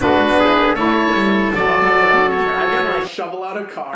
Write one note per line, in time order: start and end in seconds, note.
0.00 0.76 B3
0.00 0.77 D4
0.00 0.39 F#4
0.00 0.75 B4
0.39 0.74 G#4
0.74 1.13 A3
0.74 1.54 E4
0.74 3.05 A4
0.74 1.52 C#5
1.13 1.52 G3
1.54 3.07 F#3
1.54 3.07 F#4
1.54 2.30 D5
2.30 3.07 C#5